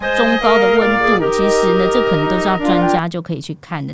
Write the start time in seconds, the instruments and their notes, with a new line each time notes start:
0.00 bassoon G#3, clarinet C5, oboe D#5, flute G#5
0.40 bassoon A#3, clarinet A#4, flute F5
0.79 bassoon A#2, oboe D5
1.00 clarinet G#4
1.17 bassoon D#3, clarinet G4, oboe A#4, flute D#5
2.21 bassoon D#4
2.58 bassoon D4, clarinet F4, flute F5
2.81 flute G5